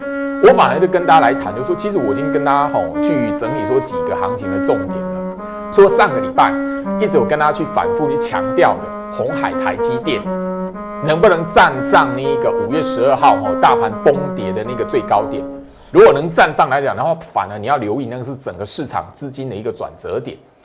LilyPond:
\new Staff \with { instrumentName = "bassoon" } { \time 4/4 \tempo 4 = 123 cis'4 fis4 cis'4 gis4 | cis'2 d'4 dis'4 | b4 cis'4 fis4 gis4 | ais8 c'8 cis'4 g4 gis4 |
ais4 c'4 gis4 cis'8 c'8 | ais8 gis8 fis4 gis2 | cis'4 ais4 c'4 cis'8 c'8 | ais8 gis8 fis4 gis4 cis4 | }